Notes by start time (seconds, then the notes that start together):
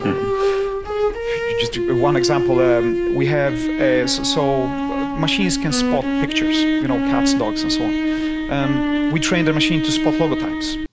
0.00 G4
0.85 G#4
1.14 A#4
1.74 F4
3.45 D#4
4.01 C#4
5.69 B3
6.02 C#4
6.28 D#4
6.86 C#4
7.41 D#4
8.59 D4
9.14 D#4